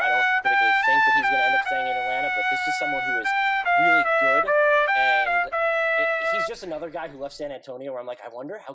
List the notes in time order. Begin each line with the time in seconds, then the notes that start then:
0.00 F#5
0.44 G5
0.82 A5
1.23 G5
1.65 F#5
3.24 G5
3.64 F5
4.04 E5
4.46 D5
4.87 G5
5.26 F5
5.51 E5